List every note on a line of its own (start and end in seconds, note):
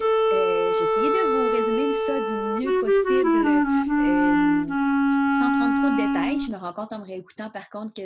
0.00 2.62 A4
2.63 2.83 F#4
2.84 3.03 G4
3.03 3.22 F#4
3.22 3.43 E4
3.43 3.63 D4
3.63 3.83 C#4
3.85 4.65 D4
4.65 6.48 C#4